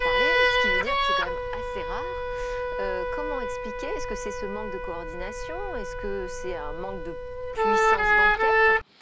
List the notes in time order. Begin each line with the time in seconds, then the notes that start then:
0.00 B4
0.85 C#5
1.25 B4
7.56 A4
7.97 G#4
8.37 A4